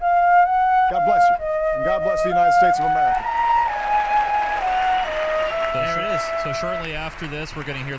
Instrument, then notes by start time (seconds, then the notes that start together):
flute
0.00 F5
0.45 F#5
0.91 F5
1.38 D#5
2.30 F5
2.73 F#5
3.23 A#5
3.67 G#5
4.59 F#5
5.05 D#5
5.49 E5